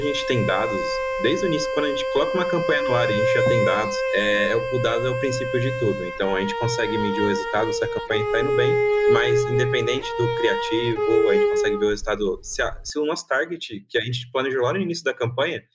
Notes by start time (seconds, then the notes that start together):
0.00 C5
6.22 A#4
8.08 G#4
10.01 A#4
10.94 G#4